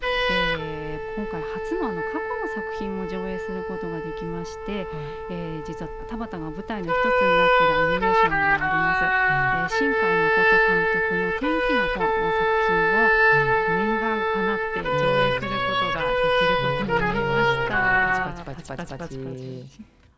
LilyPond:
\new Staff \with { instrumentName = "oboe" } { \time 4/4 \tempo 4 = 105 b'4 a'2.~ | a'1~ | a'1 | b'2 a'8 g'8 fis'4~ |
fis'4 a'2. | b'4 a'2.~ | a'2 b'4 cis''4 | b'4. ais'16 gis'16 ais'4 fis'4 | }